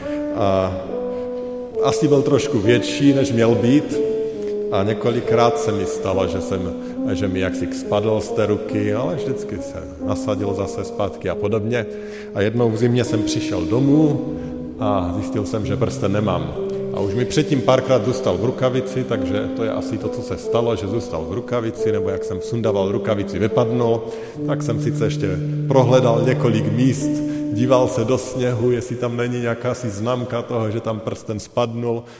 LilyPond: \new Staff \with { instrumentName = "tuba" } { \time 4/4 \tempo 4 = 69 d'8 cis'8 b4 a4 d'8 cis'8 | b8 a8 gis4 a4 b4 | c'4 gis8 ais8 c'8 gis8 cis'8 c'8 | ais4 gis2 dis'4 |
b4 c'4 c4 g4~ | g2 c'4 b8 a8 | b4 a4 g4 a4 | d2. d'4 | }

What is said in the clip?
A asi byl trošku větší, než měl být a několikrát se mi stalo, že, jsem, že mi jaksi spadl z té ruky, ale vždycky se nasadil zase zpátky a podobně. A jednou v zimě jsem přišel domů a zjistil jsem, že prsten nemám. A už mi předtím párkrát zůstal v rukavici, takže to je asi to, co se stalo, že zůstal v rukavici, nebo jak jsem sundaval rukavici, vypadnul, tak jsem sice ještě prohledal několik míst, díval se do sněhu, jestli tam není nějaká si známka toho, že tam prsten spadnul.